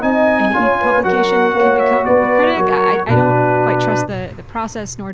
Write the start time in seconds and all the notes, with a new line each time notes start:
0.00 C4 D#4 D#5 G#5
0.53 C#4 F4 C#5
0.81 B4
1.03 F#3 F#4 A#4 F#5
1.53 A#3 C#5
1.78 E5
2.05 B3 B4 D5
2.56 F#3 A#4 C#5
3.07 B2 D4 F#4 B4